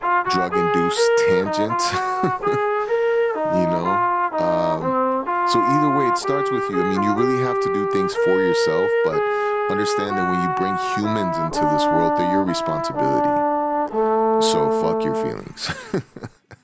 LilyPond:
\new Staff \with { instrumentName = "trombone" } { \time 4/4 \tempo 4 = 125 f'8 fis'8 gis'4 ais'4 dis'8 f'8 | fis'4 gis'4 ais'4 dis'4 | f'4 dis'4 c'4 f'4~ | f'4 g'4 gis'8 f'8 g'4~ |
g'4 ais'2 gis'4~ | gis'4 fis'2 e'4 | d'2 e'4 d'4~ | d'4 a2. | }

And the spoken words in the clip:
drug induced tangent? you know? Um, so either way, it starts with you. I mean, you really have to do things for yourself, but understand that when you bring humans into this world, they're your responsibility. So fuck your feelings.